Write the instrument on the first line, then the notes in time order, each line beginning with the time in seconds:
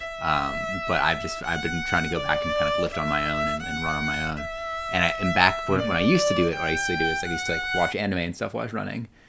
violin
0.00 E5
1.43 F#5
2.14 D5
2.91 E5
3.59 F#5
4.36 E5
5.78 D5
6.52 G5
7.24 F#5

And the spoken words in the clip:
Um, but I've just I've been trying to go back and kind of lift on my own and, and run on my own. And I and back when, when I used to do it, what I used to do is like I used to like watch anime and stuff while I was running.